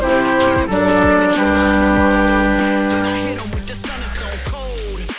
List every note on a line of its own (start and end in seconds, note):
0.00 0.68 C3
0.00 0.69 E4
0.00 0.66 G4
0.00 0.67 C5
0.66 1.36 F#3
0.66 3.39 D4
0.66 1.34 A4
0.66 1.37 D5
1.35 3.38 G3
1.35 3.37 G4
1.35 3.39 B4